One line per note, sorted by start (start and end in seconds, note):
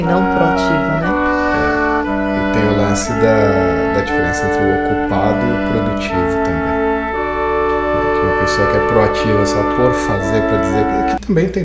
0.00 1.02 F#3
0.00 1.01 C#4
0.00 1.01 A#4
0.00 0.54 F#5
0.54 1.01 E5
1.01 1.53 B3
1.01 3.04 D4
1.01 2.03 F#4
1.01 2.03 D5
1.53 2.04 A3
2.03 3.06 G3
2.03 3.04 B4
2.03 4.05 E5
3.04 4.07 A3
3.04 4.06 C#4
3.04 5.08 A4
4.05 5.08 D3
4.05 6.08 D4
4.05 5.07 F#5
5.08 6.10 G3
5.08 6.08 B4
5.08 7.12 E5
6.08 7.12 A3
6.08 7.10 C#4
6.08 11.17 A4
7.12 9.15 D3
7.12 10.17 F#4
7.12 10.18 D5
9.18 10.17 D4
10.17 11.18 C#4
10.17 11.18 E4
10.17 10.69 E5
10.69 11.18 F#5